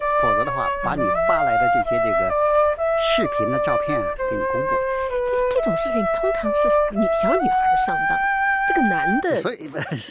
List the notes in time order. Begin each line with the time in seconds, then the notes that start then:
0.00 D5
0.44 C#5
0.96 D5
1.15 E5
1.38 F5
1.84 E5
2.29 D5
2.77 E5
3.23 D5
4.17 C5
5.09 B4
5.56 E5
6.43 D5
6.95 E5
7.39 F#5
7.85 G5